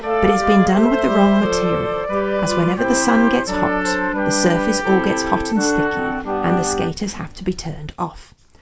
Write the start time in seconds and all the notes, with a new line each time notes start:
0.00 A3 D5 F5
0.06 A4
0.37 G#3 G4
0.54 G#4
0.69 A3 G4 C5 E5
0.88 C5
1.06 G3 G4
1.39 F3 A4 D5
2.08 G3 G4 B4
2.45 F4
2.76 C3 E4 G4 C5
3.46 F#3 D4 A4 D5
3.84 C5
4.12 G3 G4 B4
4.82 C3 E4 A4
5.53 D3 D4 F#4
5.91 C4
6.22 G2 B3 D4 G4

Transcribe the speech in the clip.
but it's been done with the wrong material, as whenever the sun gets hot, the surface all gets hot and sticky, and the skaters have to be turned off.